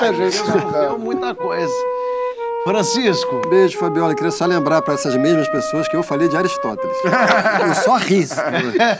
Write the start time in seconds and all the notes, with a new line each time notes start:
0.00 A#4
0.32 G#4
0.99 F#4
1.36 B4
2.34 A#4
3.03 B4
3.70 G#4
4.40 C#5
5.04 D#5
6.05 C#5
6.75 C5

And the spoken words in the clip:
Muita gente Resolveu muita coisa. Francisco, Beijo, Fabiola. Eu queria só lembrar para essas mesmas pessoas que eu falei de Aristóteles. Eu só ri.